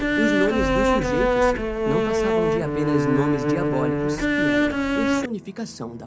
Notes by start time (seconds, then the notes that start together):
0.00 D4
0.50 C4
1.02 B3
1.56 A3
2.61 D3
4.20 D4
4.71 C#4